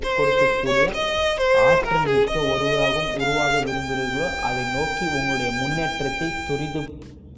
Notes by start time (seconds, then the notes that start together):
0.03 C5
0.65 C#5
0.93 D#5
1.37 C5
1.83 A#4
2.06 G#4
2.27 D#5
3.19 F5
3.66 G5